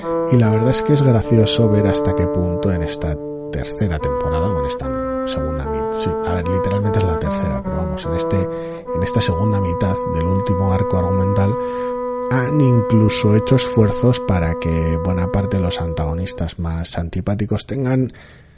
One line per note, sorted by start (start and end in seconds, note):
0.00 0.40 E3
0.41 1.20 A3
1.20 3.98 D3
3.98 4.78 B3
4.81 5.61 C4
5.63 6.41 A3
6.41 6.81 B3
6.81 7.21 A3
7.21 7.61 G3
7.63 8.01 F#3
8.01 8.81 E3
8.84 16.40 B3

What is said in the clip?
y la verdad es que es gracioso ver hasta qué punto en esta tercera temporada o en esta segunda mitad, sí, a ver, literalmente es la tercera, pero vamos, en este en esta segunda mitad del último arco argumental han incluso hecho esfuerzos para que buena parte de los antagonistas más antipáticos tengan